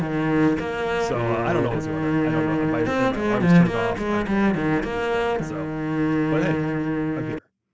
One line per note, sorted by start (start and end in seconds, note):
0.00 0.57 D#3
0.59 1.13 A#3
1.13 1.70 A#2
1.73 2.86 D#3
2.86 3.14 C4
3.14 3.41 G#3
3.41 3.66 F3
3.66 3.94 A#3
3.98 4.26 G#3
4.27 4.55 G3
4.55 4.83 D#3
4.83 5.39 A#3
5.39 7.37 D#3